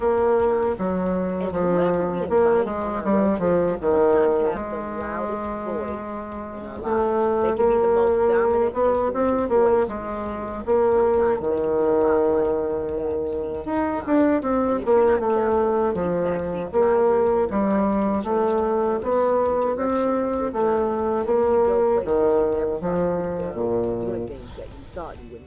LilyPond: \new Staff \with { instrumentName = "bassoon" } { \time 4/4 \tempo 4 = 79 ais4 fis4 f4 ais8 gis8 | g8 f8 dis4 gis2~ | gis4 a4 ais4. b8 | c'8 ais8 gis4 ais4 dis4~ |
dis2 dis'8 d'8 c'8 ais8 | a4 f4 ais4 g4 | a4 b4 c'4 a4 | ais4 dis4 f4 ais,4 | }